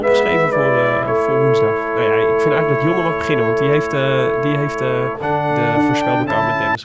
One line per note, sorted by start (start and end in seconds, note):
0.00 1.05 G#3
0.00 0.50 B3
0.00 1.04 B4
0.00 0.52 E5
0.50 5.20 E4
0.50 1.04 D5
1.04 5.20 A3
1.04 6.75 A4
1.04 5.21 C#5
5.20 5.73 D3
5.20 6.26 D4
5.20 5.99 F#5
5.73 6.26 D4
6.00 6.26 G5
6.26 6.75 C#4
6.26 6.75 E4
6.26 6.75 A5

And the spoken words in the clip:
opgeschreven voor, eh, voor woensdag. Nou ja, ik vind eigenlijk dat Jonne mag beginnen, want die heeft, eh, die heeft eh, de voorspelbokaal met Dennis